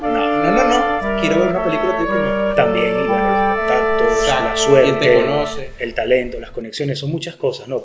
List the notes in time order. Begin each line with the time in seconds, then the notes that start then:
0.00 D4 A4 D5 F5
1.00 G3 A#4 E5
1.54 A3 A4 C#5
2.04 G3 A#4 D5
2.55 F#3 A4 D5
3.06 G3 G5
3.55 A3 E5